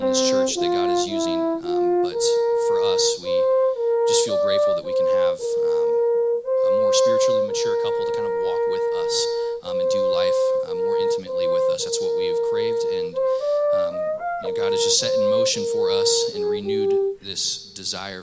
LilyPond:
\new Staff \with { instrumentName = "horn" } { \time 4/4 \tempo 4 = 112 c'4 f'4 e'4 f'4 | ais'2 c''4 ais'4 | d''4 c''4 ais'2 | c''2 ais'2~ |
ais'2 c''2 | ais'4 c''4 ais'2~ | ais'8 c''8 d''4 dis''8 f''8 ais'4 | c''4 ais'4. gis'8 g'4 | }